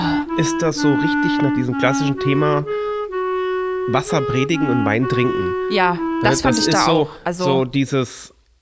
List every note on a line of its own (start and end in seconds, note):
0.00 0.24 D4
0.25 0.73 E4
0.73 1.67 D4
1.67 2.14 C#4
2.14 2.61 F#4
2.63 3.08 G#4
3.08 4.03 F#4
4.04 4.48 G#4
4.48 4.96 C#4
4.99 5.93 F#4
5.93 6.41 E4
6.41 6.88 D#4